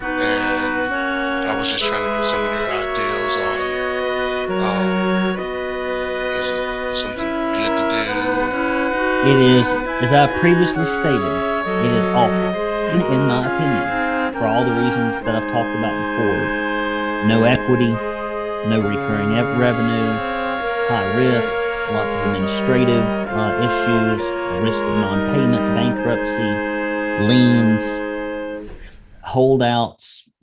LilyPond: <<
  \new Staff \with { instrumentName = "clarinet" } { \time 4/4 \tempo 4 = 67 b'4 cis''4 e''2 | dis''4 cis''4 dis''2 | e''4 fis''2 gis''4 | fis''8 e''8 dis''2 f''4 |
g''4 gis''2. | dis''4 f''2.~ | f''4 dis''4 f''4 cis''4 | dis''4 c''2. | }
  \new Staff \with { instrumentName = "oboe" } { \time 4/4 fis'2 b'4 cis''4~ | cis''8 b'8 ais'4 b'2~ | b'8 ais'8 b'2. | cis''2 c''8 ais'8 gis'4 |
ais'4 c''2.~ | c''4 cis''2.~ | cis''2 c''4 ais'4~ | ais'4 gis'2. | }
  \new Staff \with { instrumentName = "clarinet" } { \time 4/4 dis'4 cis'4 gis'4 fis'4~ | fis'1 | e'4 dis'8 e'8 fis'8 dis'8 e'8 fis'8 | gis'4 a'4 gis'8 fis'8 f'8 dis'8 |
cis'4 dis'2. | gis'2. ais'4~ | ais'2 f'2 | dis'1 | }
  \new Staff \with { instrumentName = "cello" } { \time 4/4 b4 ais4 gis4 ais4 | b4 fis4 b2 | cis'4 b8 cis'8 dis'8 b8 e'8 dis'8 | cis'4 fis4 gis4 cis'8 c'8 |
ais4 gis2.~ | gis4 cis4 cis'8 c'8 ais8 a8 | ais8 gis8 g4 a4 ais8 gis8 | g4 gis2. | }
>>